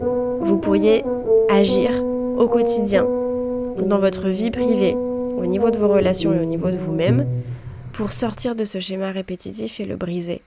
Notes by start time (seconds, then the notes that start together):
0.00 B3
0.40 E4
0.63 D#4
0.83 C#4
1.03 B3
1.25 A3
1.67 B3
2.48 A#3
2.92 B3
3.75 F#3
4.55 B3
5.58 A#3
5.78 G#3
6.01 F#3
6.20 E3
6.63 F#3
7.06 B2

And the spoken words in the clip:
vous pourriez agir au quotidien, dans votre vie privée, au niveau de vos relations et au niveau de vous-même, pour sortir de ce schéma répétitif et le briser.